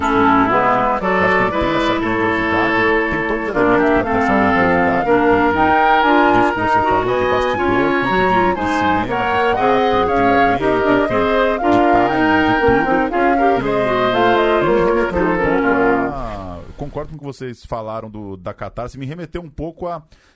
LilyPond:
<<
  \new Staff \with { instrumentName = "flute" } { \time 4/4 \tempo 4 = 119 a'4 b'4 d''2 | cis''2. d''8 e''8 | f''2. g''4 | gis''4 ais''4 gis''2 |
ais''4 gis''4 fis''2 | f''4 dis''2 f''4 | g''2 f''4 dis''4 | f''8 dis''8 cis''4 c''8 ais'4. | }
  \new Staff \with { instrumentName = "oboe" } { \time 4/4 e'2 a'4 b'4 | a'2. f'8 g'8 | a'2 ais'2~ | ais'2 dis''4 cis''4~ |
cis''4 c''4 cis''4 dis''4 | cis''4 ais'4 c''4 ais'4~ | ais'2 gis'8 ais'8 c''4~ | c''4. ais'8 a'4 f'4 | }
  \new Staff \with { instrumentName = "clarinet" } { \time 4/4 cis'4 b4 fis'4 e'4~ | e'2. d'4 | c'2 d'4 dis'4 | f'4 dis'8 fis'4. f'4 |
fis'8 f'8 dis'4 ais'4 gis'4~ | gis'4 g'4 gis'4 f'4 | dis'4 cis'8 dis'8 f'8 g'8 gis'8 fis'8 | f'2 dis'8 cis'4. | }
  \new Staff \with { instrumentName = "bassoon" } { \time 4/4 a4 gis4 fis4 gis4 | a2. ais4 | a8 g8 f4 ais4 dis'4 | d'4 dis'4 b4 cis'4 |
fis4 gis4 ais4 c'4 | cis'4 dis'8 d'8 c'4 d'4 | dis'4 ais8 c'8 cis'4 gis4 | a4 ais4 f4 ais,4 | }
>>